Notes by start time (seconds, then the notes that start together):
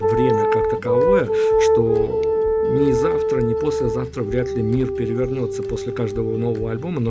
0.00 A4
0.84 B4
1.25 A4
1.86 G#4
2.09 A4
4.13 G4